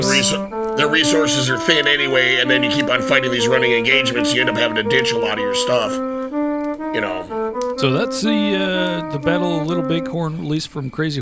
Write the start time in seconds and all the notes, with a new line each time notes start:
0.00 G3
0.49 A3
1.00 D4
1.46 E4
1.96 F4
2.43 D4
2.93 C4
3.37 A#3
3.90 C4
4.15 D4
4.37 D#4
4.83 A#3
5.34 B3
5.82 C4
6.30 D4
6.77 D#4
7.29 A3
7.52 B3
7.75 C4
8.22 D4
8.73 D#4
9.21 D4
9.67 C4